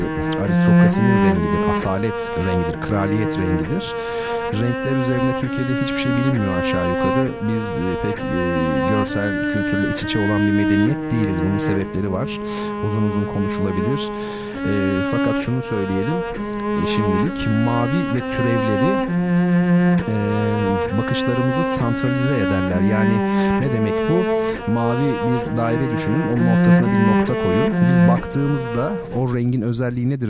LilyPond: \new Staff \with { instrumentName = "cello" } { \time 4/4 \tempo 4 = 66 dis8 f8 g8 gis8 ais4 dis4 | ais4 c'4 cis'4 c'4 | ais4 c'4 d'4 dis'4 | dis4 gis2. |
cis'4 ais4 gis4 cis'4 | c'4 f4 ais4 c'4 | cis'4 g4 a4 ais4 | dis4 f8 g8 a8 f8 ais4 | }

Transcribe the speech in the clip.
aristokrasinin rengidir. Asalet rengidir. Kraliyet rengidir. Renkler üzerine Türkiye'de hiçbir şey bilinmiyor aşağı yukarı. Biz e, pek e, görsel kültürle iç içe olan bir medeniyet değiliz. Bunun sebepleri var. Uzun uzun konuşulabilir. E, fakat şunu söyleyelim. E, şimdilik mavi ve türevleri e, bakışlarımızı santralize ederler. Yani ne demek bu? Mavi bir daire düşünün. Onun ortasına bir nokta koyun. Biz baktığımızda o rengin özelliği nedir